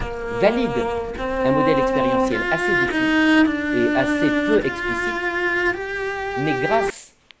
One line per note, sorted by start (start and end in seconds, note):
0.00 1.14 A#3
1.17 2.31 C4
2.31 2.89 F4
2.91 3.46 D#4
3.46 4.61 D4
4.62 5.74 F4
5.74 6.89 G4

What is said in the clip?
valide un modèle expérientiel assez diffus et assez peu explicite mais grâce